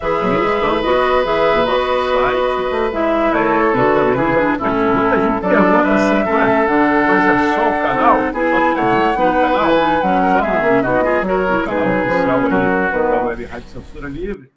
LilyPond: <<
  \new Staff \with { instrumentName = "flute" } { \time 4/4 \tempo 4 = 144 e''2 dis''4 e''4 | dis''2. e''4 | cis''4 b'2 a'4~ | a'4 d''4 e''2 |
fis''1 | gis''4 fis''2 gis''4 | fis''4 e''4 dis''4 cis''4 | b'2 ais'4 b'4 | }
  \new Staff \with { instrumentName = "oboe" } { \time 4/4 b'1~ | b'1 | a'2 gis'4 e'4~ | e'4 a'4 b'4 a'4~ |
a'1 | gis'4 cis''4 b'2~ | b'8 ais'8 gis'4 fis'8 gis'8 ais'4 | gis'2 fis'2 | }
  \new Staff \with { instrumentName = "clarinet" } { \time 4/4 gis'2 fis'4 gis'4 | fis'2. e'4~ | e'4 fis'4 e'8 d'8 cis'4~ | cis'4 d'2 cis'4 |
d'2. dis'4 | e'2 dis'4 e'8 dis'8 | cis'4 b8 cis'8 dis'8 f'8 fis'8 e'8 | dis'4 cis'2 b4 | }
  \new Staff \with { instrumentName = "bassoon" } { \time 4/4 e8 fis8 gis8 a8 b4 e4 | b2~ b8 a8 gis4 | a4 d4 e4 a,4~ | a,4 fis4 g4 a4 |
d2 d'4 c'4 | b4 a4 b4 e4 | fis4 gis8 ais8 b4 fis4 | gis8 fis8 f8 cis8 fis4 dis4 | }
>>